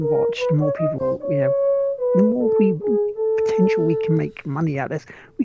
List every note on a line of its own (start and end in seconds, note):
0.00 0.37 A#4
0.37 0.57 B4
0.58 0.76 C#5
0.76 0.96 D#5
0.99 1.19 C5
1.20 1.98 C#5
1.98 2.38 B4
2.39 2.79 A4
2.80 3.15 G#4
3.15 4.35 A4